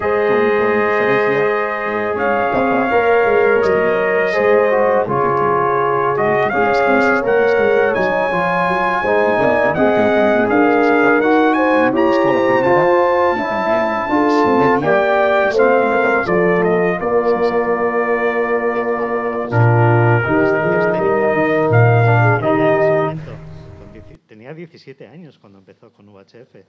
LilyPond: <<
  \new Staff \with { instrumentName = "trumpet" } { \time 4/4 \tempo 4 = 83 dis''2. f''4~ | f''4 dis''2 cis''4~ | cis''8 dis''8 f''4 fis''4 gis''4~ | gis''4. fis''4 f''4 fis''8 |
gis''8 ais''4 a''2~ a''8~ | a''8 g''4 f''4 d''8 dis''8 d''8~ | d''2. ais'4~ | ais'4 dis''4 f''4 dis''4 | }
  \new Staff \with { instrumentName = "horn" } { \time 4/4 c''2. cis''4~ | cis''2 c''4 gis'4~ | gis'4 cis''2.~ | cis''8 c''8 d''8 dis''4 ais'4. |
c''8 cis''8 c''4. e''4 a'8~ | a'8 d''4 c''8 ais'8 a'4 ais'8~ | ais'2. f'4 | g'8 gis'8 ais'4.~ ais'16 gis'16 g'4 | }
  \new Staff \with { instrumentName = "trombone" } { \time 4/4 gis'1 | ais'2 gis'8 fis'8 f'4~ | f'8 fis'8 gis'4 ais'4 dis'8 f'8~ | f'8 dis'4 gis'2 fis'8~ |
fis'8 g'4 f'4 e'4 f'8~ | f'8 g'4 c'4 f'4.~ | f'2. d'4 | dis'2~ dis'8 d'8 dis'4 | }
  \new Staff \with { instrumentName = "tuba" } { \time 4/4 gis2. cis'8 c'8 | ais8 gis8 fis4 gis4 cis4~ | cis4 cis'8 c'8 ais8 gis8 fis8 f8 | fis8 gis8 ais8 c'4 d'4 dis'8~ |
dis'8 e'4 f'4 cis'4 d'8 | c'8 ais4 a4 f4 ais8~ | ais2. ais,4 | dis8 f8 g8 dis8 ais,4 dis4 | }
>>